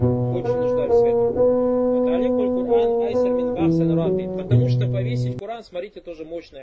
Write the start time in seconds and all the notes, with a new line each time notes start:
0.00 B2
0.43 B3
0.88 A#3
1.35 B3
2.67 A#3
3.12 B3
3.57 E3
4.03 F#3
4.50 B2